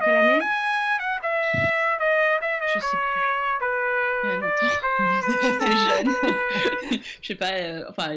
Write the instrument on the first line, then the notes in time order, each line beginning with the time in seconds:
trumpet
0.00 D#5
0.40 G#5
0.99 F#5
1.22 E5
1.99 D#5
2.41 E5
2.60 D#5
2.81 C#5
3.60 B4
4.41 D5
4.82 C5
5.22 B4
5.59 A4
6.05 B4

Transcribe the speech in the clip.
quelle année? Je sais plus. Il y a longtemps. J'étais jeune. Je sais pas, euh, enfin,